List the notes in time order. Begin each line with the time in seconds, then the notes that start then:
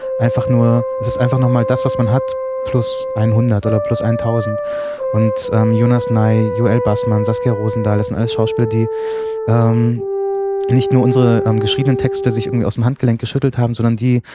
0.00 C5
3.62 D5
4.98 C5
5.42 B4
8.16 A4
9.95 G4